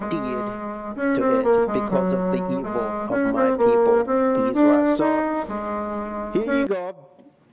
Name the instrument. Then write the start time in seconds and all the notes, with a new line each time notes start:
bassoon
0.00 G#3
0.96 C#4
1.19 C4
1.43 A#3
1.66 G#3
1.89 F#3
2.62 G#3
3.09 C#4
3.35 C4
3.57 A#3
4.06 C4
4.53 D4
4.98 D#4
5.48 G#3
6.45 C#4